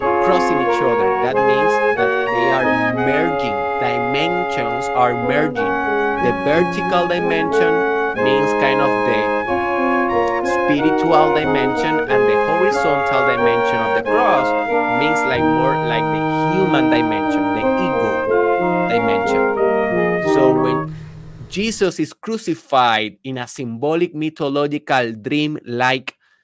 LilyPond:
<<
  \new Staff \with { instrumentName = "trumpet" } { \time 4/4 \tempo 4 = 92 cis''2 gis''4 fis''8 ais''8 | gis''8 fis''8 f''2.~ | f''8 fis''4 gis''2 fis''8~ | fis''8 gis''2. ais''8 |
gis''8 fis''2 gis''4 f''8~ | f''8 g''4 gis''8 f''4. g''8~ | g''1 | f''2 dis''4. cis''8 | }
  \new Staff \with { instrumentName = "saxophone" } { \time 4/4 gis'4 ais'4 c''4 cis''4 | dis''4 cis''2.~ | cis''1~ | cis''8 c''2 cis''4. |
c''8 ais'4 gis'8 ais'8 c''4 cis''8~ | cis''4. c''4 ais'4.~ | ais'2. c''4~ | c''4 ais'4. gis'8 g'4 | }
  \new Staff \with { instrumentName = "saxophone" } { \time 4/4 f'4. fis'8 gis'4 fis'8 f'8 | dis'8 gis'2.~ gis'8~ | gis'8 cis'2~ cis'8 c'16 cis'8.~ | cis'8 dis'2 f'4.~ |
f'8 fis'8 f'8 dis'4 gis'4.~ | gis'8 ais'4 dis'4 d'4 dis'8~ | dis'1 | f'8 dis'8 cis'8 c'8 ais4 dis'4 | }
  \new Staff \with { instrumentName = "tuba" } { \time 4/4 cis'8 c'8 ais4 gis4 ais4 | c'4 cis'2. | b8 ais8 gis8 fis8 f8 fis8 gis8 a8~ | a8 gis2 cis'8 c'8 ais8 |
cis'8 dis'8 cis'8 c'8 ais8 gis4 cis'8~ | cis'8 ais4 gis4 ais4 dis8~ | dis4. dis'4 d'8 c'8 ais8 | a8 f8 ais8 gis8 g8 f8 dis4 | }
>>